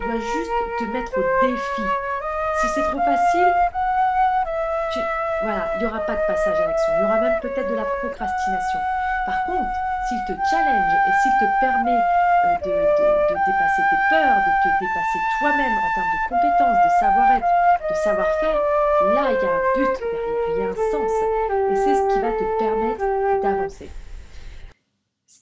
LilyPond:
\new Staff \with { instrumentName = "flute" } { \time 4/4 \tempo 4 = 81 ais'4. c''8 cis''4 dis''4 | f''4 fis''4 e''2 | dis''4 e''4 cis''4 fis''4~ | fis''2 g''2 |
f''4 d''4 g''2 | a''2 f''4 g''8 f''8 | dis''4 d''4 c''4 ais'4 | a'4 g'4 a'4 g'4 | }